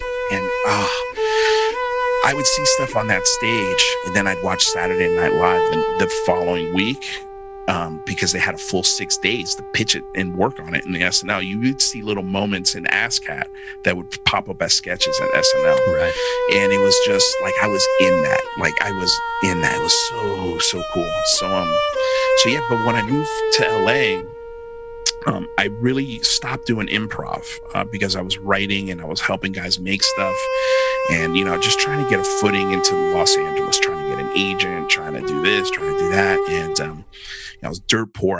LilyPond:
\new Staff \with { instrumentName = "violin" } { \time 4/4 \tempo 4 = 52 b'4 a'8 b'8 c''8 b'4. | a'2 g'2~ | g'1~ | g'4 c''4 b'4 c''4 |
ais'2 dis''8 d''8 c''8 ais'8 | a'4 ais'2.~ | ais'2 c''4 g'4~ | g'2~ g'8 fis'8 g'4 | }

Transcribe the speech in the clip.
And ah, I would see stuff on that stage, and then I'd watch Saturday Night Live the, the following week, um, because they had a full six days to pitch it and work on it in the SNL. You would see little moments in ASSSSCAT that would pop up as sketches at SNL. Right. And it was just like I was in that. Like I was in that. It was so, so cool. So um, so yeah, but when I moved to LA, um, I really stopped doing improv uh, because I was writing and I was helping guys make stuff, and you know, just trying to get a footing into Los Angeles, trying to get an agent, trying to do this, trying to do that, and um, you know, I was dirt poor.